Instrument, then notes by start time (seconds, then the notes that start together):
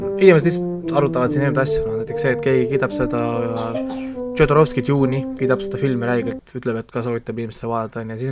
tuba
0.00 G3
0.40 F3
0.82 E3
1.24 D3
1.65 A3
2.09 A#3
2.49 A3
2.69 G3
2.89 D4
3.32 B3
3.73 C4
4.14 B3
4.99 C4
5.38 G3
6.20 C4